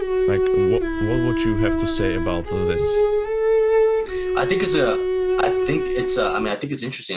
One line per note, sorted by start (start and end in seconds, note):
0.00 0.81 F#4
0.81 2.43 E4
2.45 3.25 G#4
3.25 4.06 A4
4.07 6.50 F#4